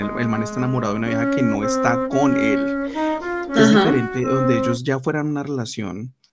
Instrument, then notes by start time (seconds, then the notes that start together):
bassoon
0.00 G#3
1.04 C#4
1.61 C4
2.09 C#4
2.94 D#4
3.21 F4
3.48 C#4
3.73 F#4
4.22 C4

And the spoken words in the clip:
El, man está enamorado de una vieja que no está con él. Es diferente donde ellos ya fueran una relación.